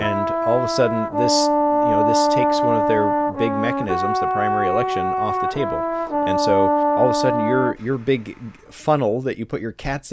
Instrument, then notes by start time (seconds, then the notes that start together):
trombone
0.00 E4
1.11 D4
3.33 C#4
3.88 F#4
5.56 E4
6.09 D4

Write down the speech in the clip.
and all of a sudden this you know this takes one of their big mechanisms the primary election off the table. And so all of a sudden your your big funnel that you put your cats